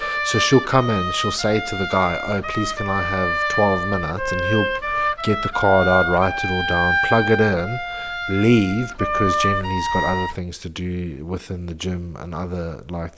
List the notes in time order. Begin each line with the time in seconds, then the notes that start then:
0.00 D5
0.70 D#5
1.38 F5
2.42 D#5
2.76 D5
4.16 C5
4.81 D5
5.17 E5
5.52 F5
6.20 G5
7.56 F5
8.98 D5
9.63 A#5